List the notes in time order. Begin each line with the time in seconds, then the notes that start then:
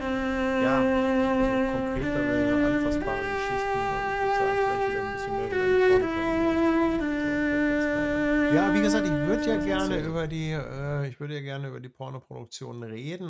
0.00 C4
2.02 D4
3.00 G4
5.51 F#4
6.00 E4
7.00 D4